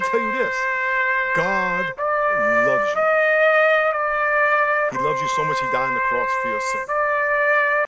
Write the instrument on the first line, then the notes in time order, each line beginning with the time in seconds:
trumpet
0.00 C5
1.97 D5
2.95 D#5
3.92 D5
4.94 C5
6.88 D5